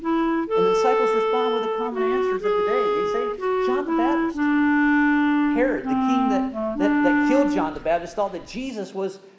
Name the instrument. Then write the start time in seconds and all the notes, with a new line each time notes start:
clarinet
0.00 E4
0.47 A4
1.91 F#4
2.39 G#4
3.37 F#4
3.83 E4
4.33 D4
5.82 C4
6.51 A3
6.75 D4